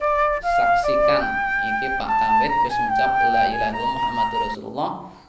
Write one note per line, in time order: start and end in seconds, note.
0.00 0.41 D5
0.42 0.83 F5
0.83 1.21 D5
1.21 2.03 G5
2.07 2.47 A5
2.47 2.68 A#5
2.69 2.89 G#5
2.89 3.50 G5
3.50 3.71 G#5
3.72 4.55 A#5